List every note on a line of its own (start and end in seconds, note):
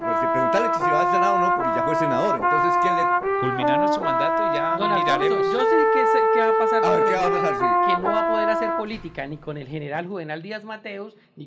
0.00 0.80 E4
0.80 1.59 F4
1.59 2.39 E4
2.41 3.21 F4
3.22 3.60 G4
3.60 4.00 D4
4.02 4.80 E4
4.80 5.19 F4
5.19 5.58 G4
5.58 7.18 A4
7.22 7.60 G4
7.60 8.00 F4
8.05 8.85 E4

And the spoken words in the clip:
Pues, preguntarle si va al Senado o no, porque ya fue senador. Entonces, ¿qué le culminar nuestro mandato y ya Don miraremos. yo sé que, qué va a pasar. A ver, ¿qué va a pasar? Sí. Que no va a poder hacer política ni con el general Juvenal Díaz Mateos, ni